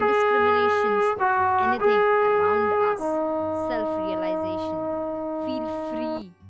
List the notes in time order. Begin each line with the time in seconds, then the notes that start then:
0.00 G#4
1.19 F#4
1.80 G#4
2.98 D#4